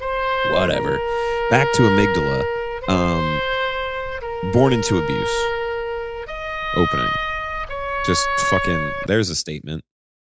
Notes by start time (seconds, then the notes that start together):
0.00 C5
0.72 A#4
2.81 C5
4.21 A#4
6.27 D#5
7.69 C#5